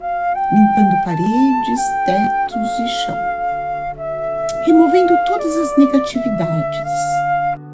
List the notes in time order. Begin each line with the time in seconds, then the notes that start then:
0.00 F5
0.34 G5
1.07 A5
1.76 G5
2.51 F5
3.96 E5
4.68 F5
5.38 D5
6.13 E5
6.83 F5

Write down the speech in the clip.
limpando paredes, tetos e chão, removendo todas as negatividades,